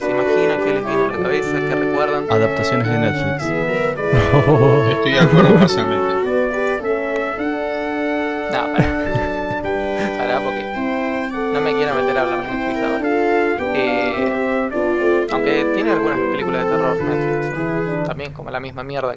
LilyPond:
<<
  \new Staff \with { instrumentName = "trumpet" } { \time 4/4 \tempo 4 = 106 b'4. cis''8 d''2 | e''4 fis''4 e''4 d''4 | cis''4 b'4 a'4 d''4 | e''4 fis''2. |
a''4 g''2. | fis''4 g''2 f''4 | g''8 f''8 e''4 d''4 e''8 d''8 | c''4 a'4 b'2 | }
  \new Staff \with { instrumentName = "viola" } { \time 4/4 fis'4 g'4 a'2~ | a'2 gis'8 ais'8 b'4 | a'4 gis'4 fis'4. b'8 | a'1~ |
a'4 b'2 c''4 | d''2 c''8 ais'8 a'4 | g'2 f'4 e'4~ | e'4 a'2 gis'4 | }
  \new Staff \with { instrumentName = "horn" } { \time 4/4 d'4. e'8 fis'2 | cis'4 d'8 cis'8 b4 e'4~ | e'4. d'8 cis'4 b8 g'8 | cis'4 d'2.~ |
d'2. e'4 | a'4 g'8 f'8 e'4 f'4 | d'4 c'4 d'8 c'8 b4 | a8 b8 c'4 f'4 e'8 d'8 | }
  \new Staff \with { instrumentName = "tuba" } { \time 4/4 b8 a8 g4 fis8 d8 d'4 | a4 d4 e8 fis8 gis4 | a4 e4 fis4 b4 | a4 d'2. |
fis4 g2 c'4~ | c'4 b4 c'4 d'4 | b4 c'4 b8 a8 gis4 | a8 g8 f8 e8 d4 e4 | }
>>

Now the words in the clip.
se imaginan? ¿Qué les viene a la cabeza? ¿Qué recuerdan? Adaptaciones de Netflix. Estoy de acuerdo parcialmente. No, pará. Pará, porque no me quiero meter a hablar de Netflix ahora. Eh, aunque tiene algunas películas de terror Netflix que son también como la misma mierda